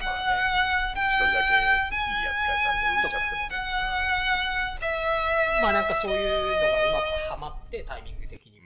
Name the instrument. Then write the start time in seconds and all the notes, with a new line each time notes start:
violin
0.00 F#5
0.95 G5
1.91 G#5
3.49 F#5
4.81 E5
6.07 D#5